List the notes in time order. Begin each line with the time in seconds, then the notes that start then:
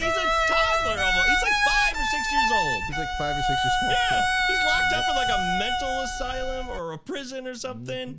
0.01 E5
0.97 F#5
1.44 G#5
1.94 A5
2.92 F#5